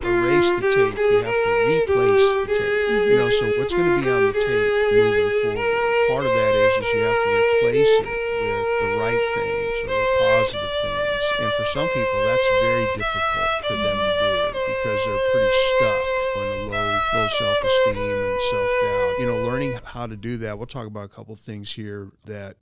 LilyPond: \new Staff \with { instrumentName = "violin" } { \time 4/4 \tempo 4 = 97 f'4 g'8 gis'8 ais'4 g'4 | gis'2 f'8 g'8 gis'4~ | gis'4 ais'4 c''4 ais'4~ | ais'8 a'8 ais'2. |
c''4 d''2 c''4~ | c''4 e''4 d''4. c''8~ | c''2. e''4 | d''8 c''8 b'2. | }